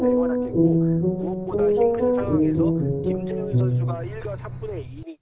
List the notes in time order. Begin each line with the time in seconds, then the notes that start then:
0.00 B3
0.54 E3
1.01 F#3
1.52 G#3
1.77 A#3
1.99 B3
2.29 D#3
2.56 E3
2.79 C#3
3.04 F#3
3.52 B2